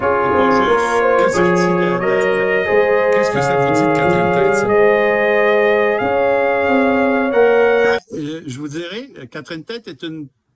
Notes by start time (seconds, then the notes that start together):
0.00 C#4 F4 G#4 C#5
0.32 C4
0.66 A#3 A#4
1.01 C5
1.31 F3 G#4 C#5
1.99 F#3 A#4 D#5
2.65 G#3 G#4 C5
3.32 C#3 C#5 F5
3.66 D#3
4.03 F3
4.37 G3
4.66 G#3 C5 D#5
5.98 C#4 C#5 F5
6.67 C4
7.32 A#3 A#4 F#5